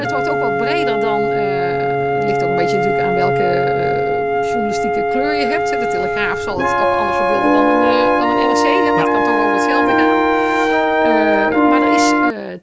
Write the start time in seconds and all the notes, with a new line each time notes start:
0.00 C#3 C#4 G#4 F5
6.57 C#4 F4 G#5
6.79 C#5
7.40 D4 B4
8.22 A#4 A#5
9.05 G#5
9.87 D#4 G5
10.70 D#4
11.51 D4 F4 F5